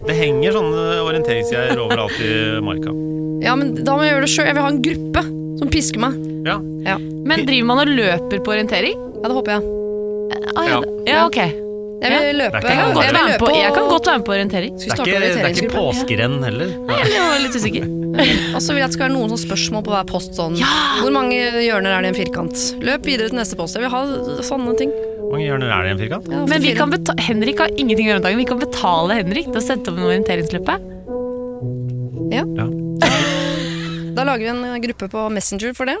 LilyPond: \new Staff \with { instrumentName = "tuba" } { \time 4/4 \tempo 4 = 56 a4 ais4 dis2~ | dis2.~ dis8 b8~ | b8 gis2. cis'8~ | cis'8 ais4 fis4 b4.~ |
b8 e2 fis4 gis8 | ais8 b4 fis4 b8 a8 gis8 | fis8 e4 gis8 a8 b8 cis'8 b8 | a8 fis8 b8 b,8 e2 | }